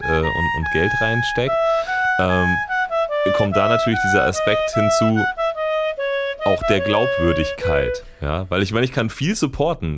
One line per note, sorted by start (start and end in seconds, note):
0.00 0.21 G#5
0.21 0.61 A#5
0.61 1.43 G#5
1.46 1.85 E5
1.85 2.26 F#5
2.27 2.68 G#5
2.68 2.88 F#5
2.89 3.08 E5
3.08 3.49 D5
3.50 3.91 E5
3.91 4.32 F#5
4.32 4.71 D#5
4.71 5.13 E5
5.14 5.34 F#5
5.36 5.54 E5
5.54 5.95 D#5
5.97 6.38 C#5
6.38 6.59 D#5
6.60 6.77 E5
6.77 7.59 C#5
7.60 8.01 B4